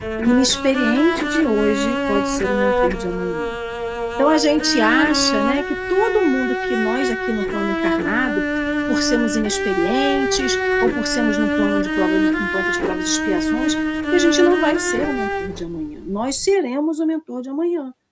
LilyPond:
\new Staff \with { instrumentName = "cello" } { \time 4/4 \tempo 4 = 124 a8 b8 cis'8 d'8 e'8 d'8 cis'4~ | cis'4 b4 ais2~ | ais4. dis'4 cis'4 fis'8~ | fis'2.~ fis'8 e'8~ |
e'8 d'2. g'8~ | g'4. fis'4 d'4.~ | d'8 dis'4 f'4 dis'4.~ | dis'4 d'4 dis'8 f'8 g'4 | }